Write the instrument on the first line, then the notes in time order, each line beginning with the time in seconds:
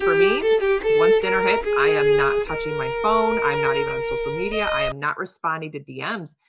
violin
0.00 G4
0.41 A4
0.60 G4
0.83 A4
1.22 A#4
1.64 G#4
2.47 A#4
4.51 D#5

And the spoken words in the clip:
for me, once dinner hits, I am not touching my phone. I'm not even on social media. I am not responding to DMs.